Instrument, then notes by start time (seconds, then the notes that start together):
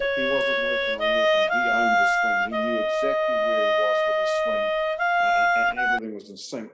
clarinet
0.00 C#5
0.99 D#5
1.49 F5
2.50 D#5
4.97 F5
5.75 F#5